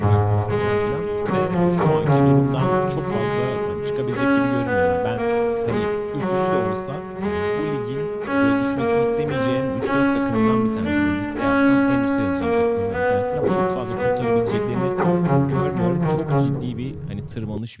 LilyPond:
\new Staff \with { instrumentName = "double bass" } { \time 4/4 \tempo 4 = 116 gis,4 gis4. fis8 f8 dis8 | cis4 fis4 gis2 | cis'4 b4 ais4 gis4 | fis2 gis2 |
cis'4 ais4 c'4 cis'4 | a4 d'4 cis'2 | ais4 b4 fis4 b8 ais8 | gis8 fis8 f8 cis8 fis8 f8 dis8 cis8 | }